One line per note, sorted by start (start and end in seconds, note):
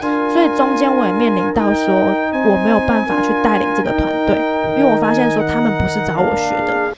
0.00 1.54 D4
0.00 1.54 F4
0.00 2.31 A#4
0.00 1.54 G#5
1.54 3.08 D#4
1.54 2.32 D#4
1.54 2.32 G5
2.31 3.08 C4
2.31 3.06 C5
2.31 3.84 G#5
3.06 3.85 D4
3.06 3.85 F4
3.06 6.52 A#4
3.84 6.14 D#4
3.84 4.62 D#4
3.84 5.00 G5
4.63 6.15 D#3
5.01 5.39 G#5
5.39 6.16 F#5
6.14 6.92 A#3
6.14 6.91 D4
6.14 6.93 F5
6.56 6.94 G#4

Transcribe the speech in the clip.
所以中间我也面临到说我没有办法去带领这个团队，因为我发现说他们不是找我学的，